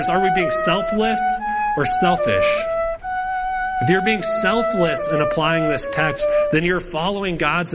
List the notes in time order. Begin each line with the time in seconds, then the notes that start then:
0.00 F#5
0.39 D#5
0.77 E5
0.98 F#5
1.39 G#5
1.82 F#5
2.17 D5
2.57 E5
3.01 F#5
4.19 E5
4.98 D5
5.40 E5
5.81 C#5
6.18 D5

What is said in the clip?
is are we being selfless or selfish? If you're being selfless in applying this text, then you're following God's